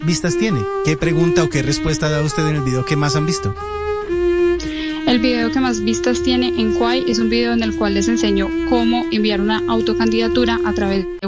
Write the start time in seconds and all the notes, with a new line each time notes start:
0.00 D#4
0.25 F4
0.48 G4
1.02 F4
1.50 D#4
2.04 A#4
2.28 G#4
2.56 G4
3.56 G#4
4.08 F4
4.58 D#4
5.57 F4
7.62 E4
9.15 F4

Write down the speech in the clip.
vistas tiene? ¿Qué pregunta o qué respuesta ha dado usted en el video que más han visto? El video que más vistas tiene en Quai es un video en el cual les enseño cómo enviar una autocandidatura a través de